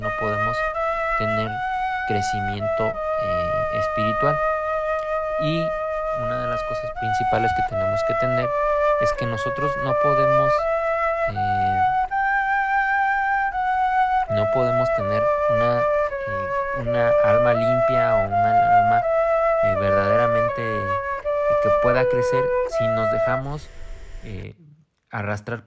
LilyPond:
\new Staff \with { instrumentName = "flute" } { \time 4/4 \tempo 4 = 82 dis''4 e''4 fis''4. e''8 | dis''1~ | dis''4. fis''4 e''4 d''8~ | d''8 cis''4 d''4 e''4 fis''8~ |
fis''8 g''2 fis''4 e''8~ | e''8 d''4. cis''4 d''4 | e''4 f''4 e''4 d''4 | cis''4 d''4 b'4 e''4 | }